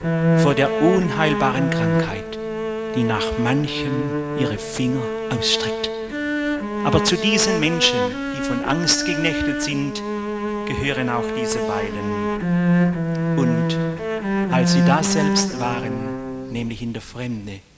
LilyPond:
\new Staff \with { instrumentName = "cello" } { \time 4/4 \tempo 4 = 116 e4 a4 gis4 e4 | a2. d4~ | d8. a2. d'16~ | d'8. gis4 a4 b4 cis'16~ |
cis'8. d'2 gis4~ gis16~ | gis4 a2 gis4 | f4 e2 a8 g8 | f4 g4 c2 | }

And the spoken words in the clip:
vor der unheilbaren Krankheit, die nach manchem ihre Finger ausstreckt. Aber zu diesen Menschen, die von Angst geknechtet sind, gehören auch diese beiden. Und als sie da selbst waren, nämlich in der Fremde